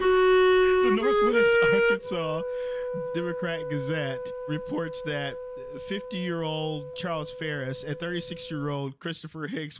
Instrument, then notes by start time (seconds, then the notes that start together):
clarinet
0.00 F#4
1.00 G#4
1.32 A#4
1.97 B4